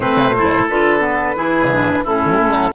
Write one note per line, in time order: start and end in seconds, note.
0.00 0.69 A3
0.00 0.32 C4
0.00 0.35 B4
0.00 0.66 C5
0.36 0.69 E4
0.36 1.36 A4
0.69 1.36 D3
0.69 0.99 F4
0.69 2.05 B4
0.99 1.34 B3
1.34 2.04 E3
1.34 1.68 E4
1.34 2.03 G#4
1.70 2.04 D4
2.03 2.72 A2
2.03 2.72 C#4
2.03 2.72 E4
2.03 2.72 A4